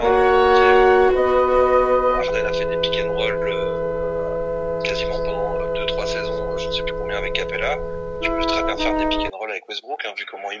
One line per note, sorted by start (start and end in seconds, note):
0.00 1.09 A#3
0.00 2.21 F#4
0.00 1.11 C#5
0.00 1.11 F#5
1.11 2.19 B3
1.11 9.30 B4
1.11 2.21 D#5
2.19 8.19 E3
2.19 9.30 G#4
2.19 9.30 E5
8.20 8.75 E4
8.77 9.30 D#4